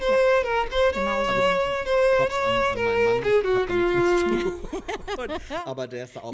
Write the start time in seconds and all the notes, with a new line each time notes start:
0.00 C5
0.43 A#4
0.71 C5
0.92 C#5
1.85 C5
2.29 C#5
2.75 A#4
3.23 G#4
3.44 F#4
3.68 F4